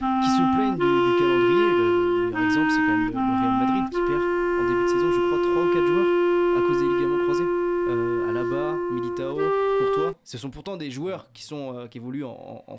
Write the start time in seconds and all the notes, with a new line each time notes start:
0.00 C4
0.77 F4
2.32 D#4
3.12 C4
3.91 F4
9.35 G4